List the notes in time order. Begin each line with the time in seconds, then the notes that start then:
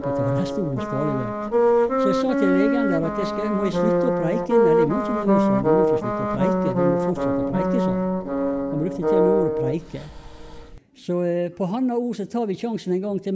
0.00 C#3
0.75 G#3
1.50 A#3
1.88 C4
2.26 C#4
3.01 G#3
3.72 F3
4.48 A#3
4.88 G#3
5.25 G3
5.62 D#3
6.00 G#3
6.38 F#3
6.73 F3
7.15 C#3
7.51 F#3
8.24 C#3
9.01 D#3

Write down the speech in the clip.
på talerstolen stadig vekk. Så jeg sa til legen der at jeg skal, må jeg slutte å preike. Nei, det må ikke du gjøre, sa han. Du må ikke slutte å preike, du må fortsette å preike, sa han. Han brukte til og med ordet preike. Så eh, på hans ord så tar vi sjansen en gang til.